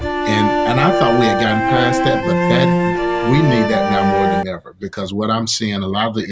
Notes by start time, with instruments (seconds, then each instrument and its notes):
0.00 cello D4, viola F4, violin D5, flute A5
0.75 cello A#3, flute G5
1.46 cello C4, viola E4, violin C5
2.21 cello F3, viola F4, flute A5
2.96 cello A#3, violin D5
3.34 cello A3
3.69 cello G3, viola A#4, flute G5